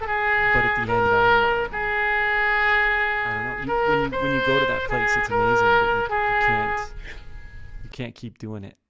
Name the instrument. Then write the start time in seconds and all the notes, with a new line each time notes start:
oboe
0.00 A4
0.06 G#4
0.88 A#4
1.72 G#4
3.67 A#4
4.12 C5
4.89 G#4
5.30 A#4
6.09 G#4